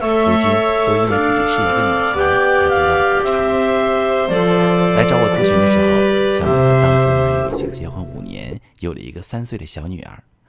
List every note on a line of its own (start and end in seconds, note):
0.00 1.08 A3
0.00 2.14 A4
0.00 1.08 C#5
0.00 1.07 E5
1.09 1.63 D4
1.09 3.24 D5
1.09 2.17 F5
1.63 2.14 C4
2.14 3.21 B3
2.14 4.29 G4
2.14 2.69 G5
2.69 3.22 F5
3.22 4.28 C4
3.22 5.37 C5
3.22 4.29 E5
4.28 5.35 F3
4.28 5.38 A4
4.28 6.43 D5
5.37 6.45 G3
5.37 7.53 G4
5.37 6.44 B4
6.44 7.52 C3
6.44 7.52 C5
6.44 7.51 E5